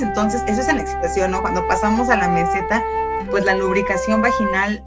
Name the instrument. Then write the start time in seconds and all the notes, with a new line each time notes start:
flute
0.01 G4
1.31 A4
1.96 G4
2.58 A4
3.26 B4
3.91 C5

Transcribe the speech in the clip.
entonces, eso es en la excitación, ¿no? Cuando pasamos a la meseta, pues la lubricación vaginal